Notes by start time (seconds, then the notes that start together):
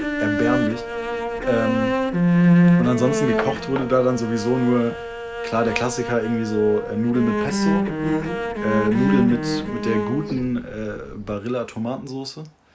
0.00 D4
0.70 A#3
1.42 C4
2.12 F3
2.84 A3
3.57 A#3
7.13 G#3
7.50 G3
7.88 D#3
8.24 A#3
8.55 G#3
8.94 G3
9.31 D#3
9.65 G#3